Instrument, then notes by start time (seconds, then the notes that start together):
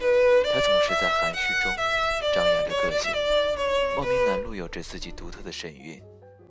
violin
0.00 B4
0.44 D5
0.88 E5
1.33 F#5
1.77 E5
2.21 D5
2.69 C#5
2.91 D5
3.03 E5
3.13 D5
3.56 C#5
4.02 B4